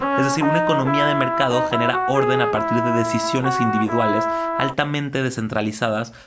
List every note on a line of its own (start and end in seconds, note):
0.00 0.41 C#4
0.42 0.85 D#4
0.86 1.50 E4
1.50 1.71 D#4
1.71 1.93 E4
1.93 2.14 F#4
2.14 2.55 G#4
2.55 3.41 E4
3.44 3.87 F#4
3.87 4.73 E4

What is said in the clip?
Es decir, una economía de mercado genera orden a partir de decisiones individuales altamente descentralizadas